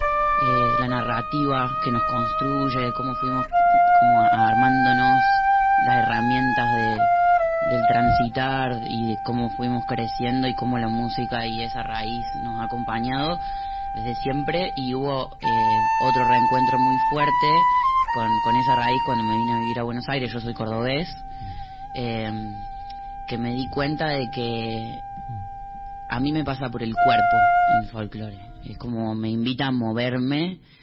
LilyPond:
\new Staff \with { instrumentName = "flute" } { \time 4/4 \tempo 4 = 69 d''4 dis''2. | f''4 g''2 gis''4 | f''8 e''8 f''8 g''2~ g''8~ | g''1~ |
g''4.~ g''16 a''2 b''16~ | b''8 c'''16 ais''2 g''4~ g''16~ | g''1~ | g''2. f''4 | }